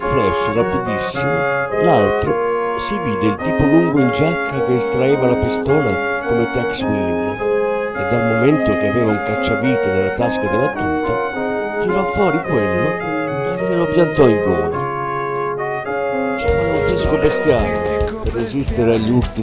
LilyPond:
<<
  \new Staff \with { instrumentName = "trumpet" } { \time 4/4 \tempo 4 = 106 cis''4. dis''8 f''4 dis''4 | cis''2 dis''4 f''4 | fis''2 f''4 fis''4 | gis''2 f''4 dis''4 |
f''4 fis''4 gis''4 fis''4~ | fis''4 f''4 dis''4 f''8 fis''8 | dis''2 cis''4. dis''8 | f''2 dis''2 | }
  \new Staff \with { instrumentName = "horn" } { \time 4/4 gis'4 ais'8 c''8 cis''4 c''4 | ais'2 gis'2 | ais'4 gis'2 ais'4 | gis'4 c''4 cis''4 dis''4 |
cis''2 c''4 ais'4 | gis'4. ais'8 c''4 cis''4~ | cis''4 c''4 gis'2 | cis''2. c''4 | }
  \new Staff \with { instrumentName = "trombone" } { \time 4/4 f'4 fis'4 gis'4. fis'8 | f'2 dis'4 cis'4~ | cis'4 dis'4 cis'2 | dis'4 gis'2.~ |
gis'4 ais'4 dis'8 f'8 fis'8 f'8 | dis'4 f'8 fis'8 gis'2 | ais'4 gis'8 fis'8 f'4. fis'8 | gis'4 ais'2 gis'4 | }
  \new Staff \with { instrumentName = "tuba" } { \time 4/4 cis'4 fis4 cis4 gis4 | ais2 c'4 cis'4 | ais4 c'4 cis'4 ais4 | c'4 gis4 cis'4 c'4 |
cis'8 c'8 ais4 c'8 cis'8 dis'8 cis'8 | c'8 gis8 cis'4 fis8 f8 dis8 cis8 | fis8 dis8 gis4 cis2 | cis'8 c'8 ais8 gis8 fis4 gis4 | }
>>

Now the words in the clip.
flash rapidissimo l'altro si vide il tipo lungo in giacca che estraeva la pistola come Tex Wheeler e dal momento che aveva un cacciavite nella tasca della tuta tirò fuori quello e glielo piantò in gola. Ci vuole un fisico bestiale per resistere agli urti